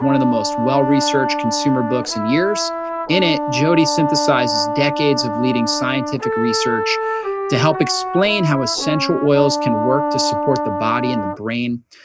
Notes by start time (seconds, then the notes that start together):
0.00 D4
2.08 E4
3.08 D4
6.20 A4
7.23 G4
7.73 F#4
8.26 E4
8.79 C#4
9.31 D4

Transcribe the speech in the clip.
one of the most well researched consumer books in years. In it, Jodi synthesizes decades of leading scientific research to help explain how essential oils can work to support the body and the brain.